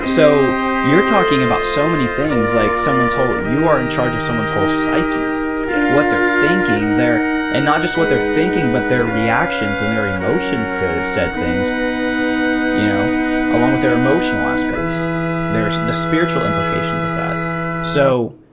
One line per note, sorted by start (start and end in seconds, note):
0.00 1.13 C4
0.00 1.13 G4
0.00 2.26 C5
0.00 2.27 D#5
1.13 2.27 A3
1.13 3.40 F4
2.28 3.42 A#3
2.28 7.93 A#4
2.28 3.42 D5
3.41 4.54 D#3
3.41 5.67 G4
3.41 5.67 D#5
4.54 5.67 D#4
5.67 6.79 D4
5.67 6.78 F4
5.67 6.80 F5
6.78 9.04 D#4
6.78 7.92 D#4
6.78 9.06 F#5
7.93 9.09 G#3
7.93 10.19 B4
9.06 10.19 C#4
9.06 11.33 C#4
9.06 10.19 F5
10.19 11.32 F#3
10.19 11.33 A#4
10.19 14.72 F#5
11.33 14.74 B3
11.33 14.72 D#4
11.33 18.12 B4
14.73 18.12 E3
14.73 18.12 G#4
14.73 18.12 E5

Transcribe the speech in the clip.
So you're talking about so many things, like someone's whole. You are in charge of someone's whole psyche, Yeah. what they're thinking, their and not just what they're thinking, but their reactions and their emotions to said things. You know, along with their emotional aspects, there's the spiritual implications of that. So